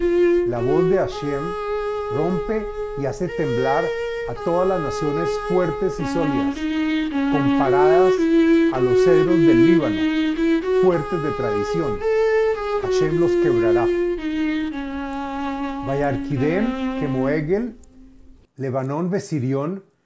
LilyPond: \new Staff \with { instrumentName = "viola" } { \time 4/4 \tempo 4 = 110 f'4 fis'4 gis'2~ | gis'2 ais'2 | gis'2. cis'4 | dis'4 cis'4 fis'4 e'4 |
fis'4 e'4 dis'4 e'8 fis'8 | gis'2 a'4 gis'8 fis'8 | f'2 dis'4 cis'4~ | cis'2 c'2 | }